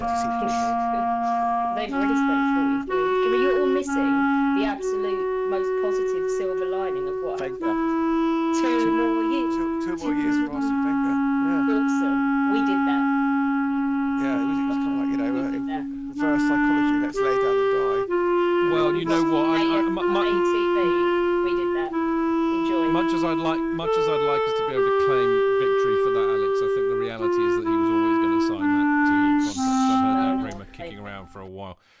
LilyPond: \new Staff \with { instrumentName = "clarinet" } { \time 4/4 \tempo 4 = 63 ais2 cis'4 fis'4 | cis'4 fis'2. | e'2~ e'8 d'8 cis'4~ | cis'1~ |
cis'4 d'4 g'4 f'4 | e'4 f'2 e'4~ | e'4 a'4 g'2~ | g'8 f'8 e'4 d'4 c'4 | }